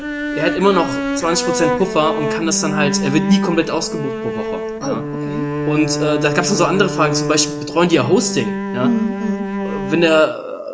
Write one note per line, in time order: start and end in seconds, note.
0.00 0.60 D4
0.61 1.21 C#4
1.23 1.81 B3
1.81 2.41 A3
2.41 3.61 G3
3.61 4.81 A3
4.81 7.80 D3
7.80 10.20 G3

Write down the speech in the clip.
er hat immer noch 20 Prozent Puffer und kann das dann halt, er wird nie komplett ausgebucht pro Woche. Oh, ja. okay. Und äh, da gab es noch so andere Fragen, zum Beispiel betreuen die ja Hosting, ja. Mhm, Wenn der,